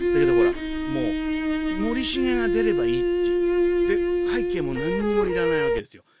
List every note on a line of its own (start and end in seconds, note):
0.00 0.53 F4
0.55 2.13 D#4
2.13 4.75 F4
4.75 5.00 A#4
5.00 5.27 G#4
5.28 5.79 A#4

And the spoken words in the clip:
だけどほらもう森重が出ればいいっていう。で背景も何にもいらないわけですよ。